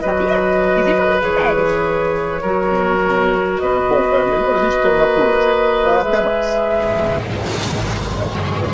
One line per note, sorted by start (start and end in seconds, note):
0.00 1.22 F#3
0.00 1.20 F#4
0.00 2.41 B4
0.00 1.20 D#5
1.20 2.42 E3
1.20 2.40 G#4
1.20 3.58 C#5
2.41 3.60 F#3
2.41 6.01 F#4
2.41 3.61 A#4
3.58 4.80 B3
3.58 7.19 B4
3.58 5.98 D#5
4.82 6.02 A#3
6.01 7.19 G#3
6.01 7.19 G#4
6.01 7.19 E5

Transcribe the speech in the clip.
Sabia? Existe um aumento em férias. É, é, bom, é melhor a gente terminar por hoje. Até mais.